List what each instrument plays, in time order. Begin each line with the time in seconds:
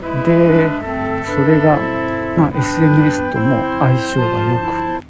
0.00 bassoon G#3, clarinet E4, oboe B4, flute E5
0.44 clarinet D4
0.81 bassoon A3, clarinet C4, oboe A4
1.24 bassoon B3, clarinet D4
1.67 bassoon C4, clarinet E4
2.50 bassoon B3, clarinet D4, oboe B4, flute G5
3.31 bassoon C4, clarinet E4, oboe C5
4.16 bassoon F3, clarinet F4, flute A5
4.59 clarinet E4